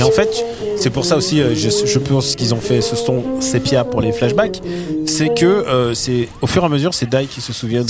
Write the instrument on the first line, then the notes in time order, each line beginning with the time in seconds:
tuba
0.00 A3
0.35 A#3
0.59 G#3
0.77 F#3
0.97 F3
1.17 F#3
1.40 D#3
1.61 G#3
1.97 C#3
2.38 F#3
2.63 G#3
2.79 A#3
3.23 C4
3.64 C#4
3.84 B3
4.02 A#3
4.21 G#3
4.42 F#3
4.64 F3
4.84 D#3
5.23 A#3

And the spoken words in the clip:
Et en fait, c'est pour ça aussi, euh, je, je pense qu'ils ont fait ce ton sépia pour les flashbacks. C'est que euh, c'est au fur et à mesure, c'est Dai qui se souvient de